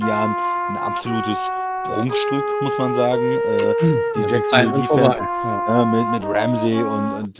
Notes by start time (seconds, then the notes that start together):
0.00 F4
1.04 F#4
2.09 G#4
3.11 A#4
4.14 G#4
4.64 F#4
5.18 F4
6.21 D#4
6.71 C#4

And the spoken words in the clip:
Jahren ein absolutes Prunkstück, muss man sagen. Äh, die Ja, Jacksonville Defense. Ja. ja, mit, mit Ramsey und, und